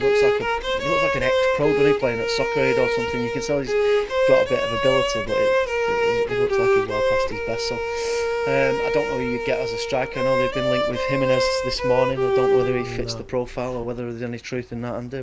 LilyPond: \new Staff \with { instrumentName = "violin" } { \time 4/4 \tempo 4 = 148 gis'4 ais'8 c''8 cis''4 c''4 | gis'4 ais'2.~ | ais'4 gis'4 c''4 cis''4~ | cis''4 c''4 ais'4. gis'8 |
g'4 c''4 ais'2~ | ais'1~ | ais'4 c''4 d''4 c''4~ | c''4 b'4 g'2 | }